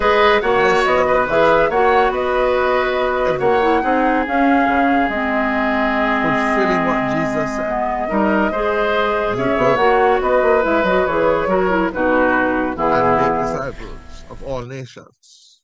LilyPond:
<<
  \new Staff \with { instrumentName = "flute" } { \time 4/4 \tempo 4 = 141 dis''4 fis''4 dis''4 e''4 | fis''4 dis''2. | fis''2 f''2 | dis''1~ |
dis''1~ | dis''2 e''4 fis''4 | dis''4 e''8 dis''8 cis''2 | b'2 gis'2 | }
  \new Staff \with { instrumentName = "oboe" } { \time 4/4 b'4 cis''4. b'4. | cis''4 b'2. | cis''4 gis'2.~ | gis'1~ |
gis'2. ais'4 | c''2 cis''2 | b'2. ais'4 | fis'2 e'2 | }
  \new Staff \with { instrumentName = "clarinet" } { \time 4/4 gis'4 fis'2 gis'4 | fis'1~ | fis'8 e'8 dis'4 cis'2 | c'1~ |
c'2 b4 dis'4 | gis'2. fis'4~ | fis'4 e'8 fis'8 gis'4 fis'8 e'8 | dis'2 b2 | }
  \new Staff \with { instrumentName = "bassoon" } { \time 4/4 gis4 ais4 b4 e4 | ais4 b2. | ais4 c'4 cis'4 cis4 | gis1~ |
gis2. g4 | gis2 cis'8 b8 ais4 | b8 ais8 gis8 fis8 e4 fis4 | b,2 e2 | }
>>